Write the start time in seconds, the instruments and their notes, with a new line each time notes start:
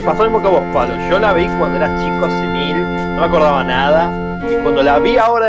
0.00 tuba F3, viola C4, flute A4, oboe F5
4.39 tuba A#3, viola C#4, flute A#4